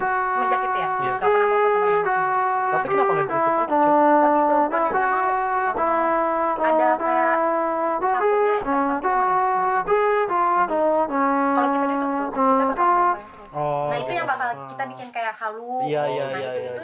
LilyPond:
\new Staff \with { instrumentName = "trombone" } { \time 4/4 \tempo 4 = 146 fis'2. gis'4~ | gis'4 fis'2 g'4 | e'4 d'2~ d'8 e'8 | fis'2 e'2 |
dis'4 e'2~ e'8 fis'8 | gis'4 cis'4 fis'2 | gis'4 f'4 dis'4 cis'4~ | cis'2 c'4 f'4 | }